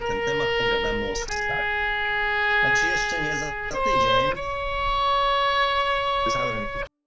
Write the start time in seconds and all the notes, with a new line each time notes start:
0.00 A#4
1.28 G#4
3.73 C5
4.35 C#5